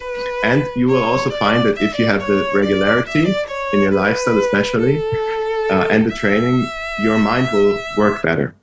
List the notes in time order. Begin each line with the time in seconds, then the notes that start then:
0.00 B4
0.88 C#5
1.30 D5
1.75 E5
1.93 D5
2.20 C#5
2.62 D5
3.06 E5
3.25 D5
3.48 C#5
3.90 B4
4.78 A4
6.08 E5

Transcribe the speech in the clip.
And you will also find that if you have the regularity in your lifestyle, especially, uh, and the training, your mind will work better.